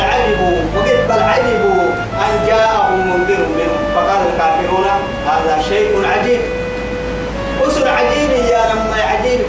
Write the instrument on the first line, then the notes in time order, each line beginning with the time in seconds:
clarinet
0.00 C#5
0.72 D5
1.06 E5
1.38 F5
2.10 E5
2.79 F#5
3.51 D5
4.18 C#5
5.60 B4
7.34 C#5
7.67 D5
8.36 E5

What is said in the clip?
عجبوا. وقلت بل عجبوا. أن جاءهم منذر منهم. فقال الكافرون هذا شيء عجيب. أسر عجيب يا لما عجيب